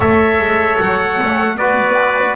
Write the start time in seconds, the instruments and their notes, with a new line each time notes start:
0.00 double bass A3, trombone A4, trumpet C#5 E5
0.38 double bass G#3
0.80 double bass F#3, trumpet F#5
1.22 double bass A3
1.57 double bass B3, trombone F#4, trumpet B4 D5